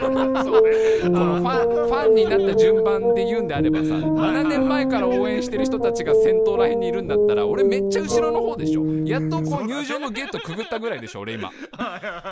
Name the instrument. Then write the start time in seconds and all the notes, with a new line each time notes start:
tuba
0.00 C4
0.50 A3
1.00 F3
1.52 A#3
2.01 A3
2.29 G3
2.53 A3
3.01 A#3
3.55 D#3
4.01 D#4
4.54 C4
5.00 B3
5.56 C4
5.80 A#3
6.06 A3
6.54 A#3
7.07 G#3
7.55 G3
8.10 A#3
8.58 D#3